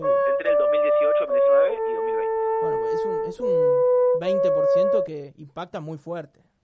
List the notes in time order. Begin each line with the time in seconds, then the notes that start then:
0.01 C#5
0.44 D5
1.28 C#5
1.67 A4
3.38 B4
4.21 C#5